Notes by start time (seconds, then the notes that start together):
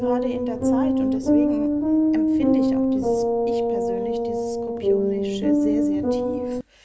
0.00 B3
0.60 C4
1.25 D4
1.81 D#4
2.41 C4
3.02 A#3
4.81 G3
5.42 D4
6.03 B3